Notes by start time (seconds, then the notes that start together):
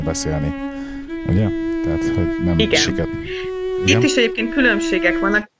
0.00 C#4
1.08 E4
3.25 F#4
4.37 E4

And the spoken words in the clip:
beszélni. Ugye? Tehát, hogy nem Igen. siket. Igen? Itt is egyébként különbségek vannak.